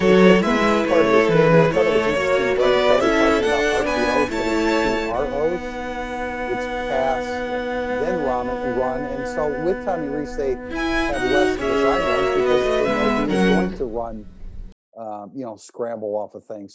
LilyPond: <<
  \new Staff \with { instrumentName = "violin" } { \time 4/4 \tempo 4 = 140 cis''4 e''4 cis''4 b'4 | cis''2 d''4 e''4 | fis''4 gis''4 a''2 | fis''1~ |
fis''1~ | fis''1~ | fis''4 gis''4 fis''4 e''4~ | e''4 dis''4 e''4 fis''4 | }
  \new Staff \with { instrumentName = "violin" } { \time 4/4 a'4 b'4. a'4 gis'8 | a'4 cis''4 b'4 a'4~ | a'4 b'4 cis''2 | b'1~ |
b'1~ | b'1~ | b'2. cis''4~ | cis''4 b'2 ais'4 | }
  \new Staff \with { instrumentName = "viola" } { \time 4/4 fis'4 e'2.~ | e'4 fis'2 e'4 | d'2 e'2 | dis'1~ |
dis'1~ | dis'1~ | dis'4 e'4 fis'4 gis'4 | fis'2 b4 cis'4 | }
  \new Staff \with { instrumentName = "cello" } { \time 4/4 fis4 gis4 a4 e4 | a4 ais4 b4 cis'4 | d'4 b4 a2 | b1~ |
b1~ | b1~ | b4 e'4 dis'4 cis'4 | ais4 b8 a8 gis4 fis4 | }
>>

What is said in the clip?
it's a huge part of his game. And I thought it was interesting, Brian Kelly talking about RPOs, but it's PROs. It's pass, Yeah. then run, run. And so with Tommy Rees, they have less design runs because they know he is going to run, um, you know, scramble off of things.